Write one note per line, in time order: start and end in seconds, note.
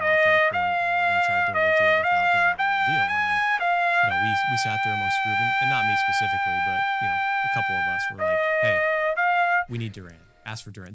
0.00 0.51 D#5
0.52 1.53 F5
1.53 2.03 D#5
2.03 2.54 F5
2.58 3.08 G5
3.08 3.59 G#5
3.59 4.10 F5
4.10 8.16 G5
8.18 9.15 D#5
9.15 9.66 F5